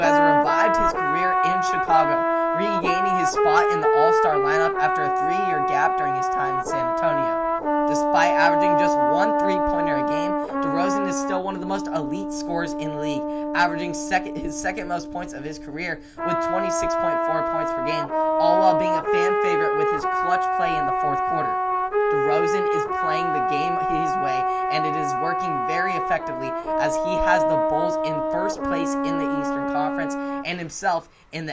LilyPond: \new Staff \with { instrumentName = "trombone" } { \time 4/4 \tempo 4 = 63 d'8 e'8 fis'4 e'4 fis'8 gis'8 | a'8 g'8 fis'2 e'4 | d'2. cis'4 | d'1~ |
d'4 e'2 dis'4 | gis'4 fis'2 gis'4 | fis'2.~ fis'8 e'8 | dis'2 cis'2 | }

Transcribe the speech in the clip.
has revived his career in Chicago, regaining his spot in the All Star lineup after a three year gap during his time in San Antonio. Despite averaging just one three pointer a game, DeRozan is still one of the most elite scorers in the league, averaging second, his second most points of his career with 26.4 points per game, all while being a fan favorite with his clutch play in the fourth quarter. DeRozan is playing the game his way, and it is working very effectively as he has the Bulls in first place in the Eastern Conference and himself in the